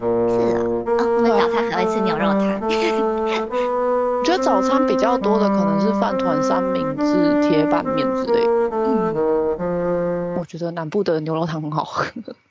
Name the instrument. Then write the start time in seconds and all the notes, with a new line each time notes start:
bassoon
0.00 A#2
0.85 A#3
1.73 A3
2.17 G3
2.60 A3
3.49 B3
4.35 C4
5.20 G3
6.08 C4
6.96 D4
7.83 C4
8.26 A#3
8.69 A3
9.12 D#3
9.57 F3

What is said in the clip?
是啊。哦，我们早餐还会吃牛肉汤。我觉得早餐比较多的可能是饭团、三明治、铁板面之类。嗯，我觉得南部的牛肉汤很好喝。